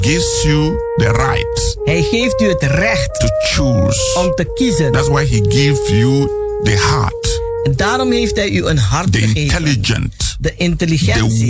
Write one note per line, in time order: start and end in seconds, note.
0.00 1.77 A#4
1.77 2.19 G#4
2.19 2.63 C5
2.64 3.08 C#5
3.09 3.53 D#5
3.54 3.97 C#5
3.97 4.41 C5
4.45 5.29 A#4
5.29 7.07 G#4
7.09 7.76 A#4
7.77 8.43 G#4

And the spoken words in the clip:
gives you the right Hij geeft u het recht to choose. om te kiezen. That's why He gives you the heart, En daarom heeft hij u een hart the gegeven. intelligent, De intelligentie.